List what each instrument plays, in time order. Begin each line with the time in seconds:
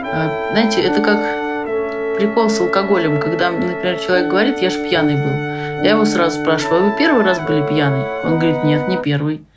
0.00 tuba C#4, trombone E4, horn A4, trumpet G5
0.83 trombone D4, tuba D4, trumpet F#5
1.65 tuba A3, trombone C#4, trumpet E5
4.11 tuba D4, trombone D4, trumpet F#5
4.94 tuba D3
5.78 tuba D4
6.59 tuba C#4, trombone E4, trumpet A5
7.38 tuba A3, horn C#5, trumpet F#5
8.24 tuba B3, trombone D#4, horn B4